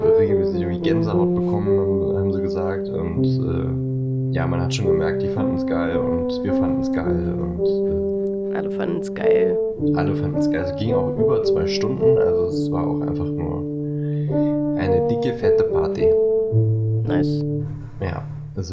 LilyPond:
\new Staff \with { instrumentName = "tuba" } { \time 4/4 \tempo 4 = 109 a8 g8 f8 e8 f4 g4~ | g4.~ g16 c2~ c16~ | c8. g4 c'4 b4 c'16~ | c'8. f4 g2~ g16~ |
g8. a4 d4 d'8 cis'8 b16~ | b16 a8 g4 a4 d4~ d16~ | d2 d'4 ais4 | a8 g8 a4 a,4 d4 | }